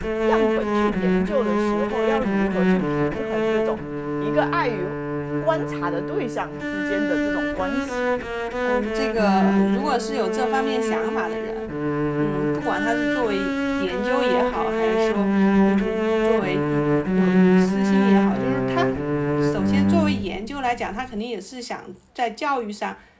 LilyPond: \new Staff \with { instrumentName = "cello" } { \time 4/4 \tempo 4 = 95 a4 gis8 fis8 gis4 a8 g8 | fis8 d8 a4 d2~ | d2~ d8 d'4. | cis'8 b8 ais8 b8 a8 g4 a8~ |
a2~ a8 d4. | d'4 cis'4 b4 a4 | g4 a4 d4 fis4 | g4 c4 d4 g,4 | }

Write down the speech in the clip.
样本去研究的时候，要如何去平衡这种一个爱与观察的对象之间的这种关系？嗯，这个如果是有这方面想法的人。嗯，不管他是作为研究也好，还是说，嗯，作为一有私心也好，就是他首先作为研究来讲，他肯定也是想在教育上